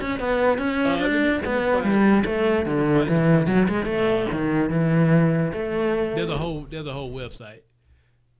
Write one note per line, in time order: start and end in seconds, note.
0.00 0.19 C#4
0.19 0.58 B3
0.58 0.99 C#4
0.99 1.40 D4
1.44 1.82 B3
1.82 2.23 G3
2.25 2.65 A3
2.65 3.06 D3
3.08 3.47 E3
3.47 3.67 F#3
3.68 3.85 G#3
3.85 4.26 A3
4.32 4.69 D#3
4.69 5.52 E3
5.52 6.35 A3